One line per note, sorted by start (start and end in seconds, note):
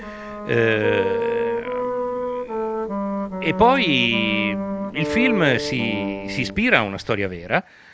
0.00 0.80 G#3
0.80 1.62 A#3
1.62 2.44 B3
2.47 2.87 A3
2.87 3.28 G3
3.30 4.10 F#3
4.10 4.92 G3
4.92 5.74 D3
5.74 6.56 G2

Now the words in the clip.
Eh, e poi il film si, si ispira a una storia vera,